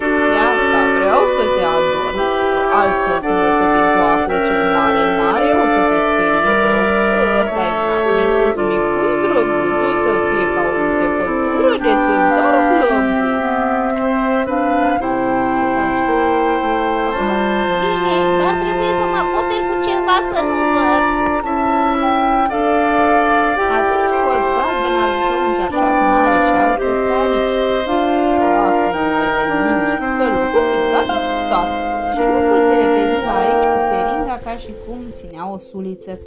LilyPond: <<
  \new Staff \with { instrumentName = "flute" } { \time 4/4 \tempo 4 = 56 d''2 g''4 fis''4 | g''4 f''8 e''2~ e''8 | d''2. g''8 f''8 | e''4. f''8 g''2 |
a''2. ais''4 | a''8 g''8 f''4 g''4 a''4 | g''8 f''8 dis''4 f''4 g''4~ | g''4 f''2 g''4 | }
  \new Staff \with { instrumentName = "oboe" } { \time 4/4 a'4 b'4. cis''8 d''4 | e''4 d''2 cis''4 | a'2. g'4~ | g'4 c''8 b'8 c''2~ |
c''2. d''4 | e''4 d''4. c''4. | d''4 c''4. ais'4. | c''2 ais'2 | }
  \new Staff \with { instrumentName = "clarinet" } { \time 4/4 fis'2 g'4 a'4 | ais'8 a'4. ais'4 a'8 g'8 | f'2~ f'8 e'8 d'4 | c'8 b8 c'8 d'8 e'2 |
f'1 | e'4 a'4 g'4 f'4 | d'4 g'4 f'4 dis'4~ | dis'2 d'4 ais4 | }
  \new Staff \with { instrumentName = "bassoon" } { \time 4/4 d'8 cis'8 b4 e'4 d'4 | cis'4 d'4 g4 a4 | d2 d'8 c'8 b4 | c'2 c4 ais8 a8 |
g8 f4. f'4 d'4 | cis'4 d'4 e'4 f'4 | b4 c'4 d'4 dis'8 d'8 | c'8 ais8 gis4 ais4 dis4 | }
>>